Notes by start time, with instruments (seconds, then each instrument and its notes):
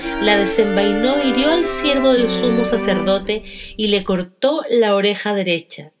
0.00 cello C#4, viola E4, violin A#4 G5
0.29 violin A4
0.55 viola D4, cello D4, violin F5
1.09 cello B3, violin G4
1.61 cello C4, viola C4, violin E5
2.15 cello F#3, violin A4 D5
2.68 cello G3, viola B3, violin G4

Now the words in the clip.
la desenvainó, hirió al siervo del sumo sacerdote y le cortó la oreja derecha.